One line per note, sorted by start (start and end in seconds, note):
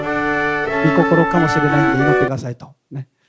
0.00 0.65 D4
0.00 1.31 A4
0.00 0.66 D5
0.00 0.68 F#5
0.66 1.32 C#4
0.66 0.98 E5
0.66 1.33 A5
1.01 1.97 A4
1.32 1.64 D4
1.32 1.66 D4
1.32 2.28 F#5
1.67 2.00 C#4
1.67 1.96 E4
1.96 2.28 B3
1.96 2.28 F#4
1.96 2.28 D5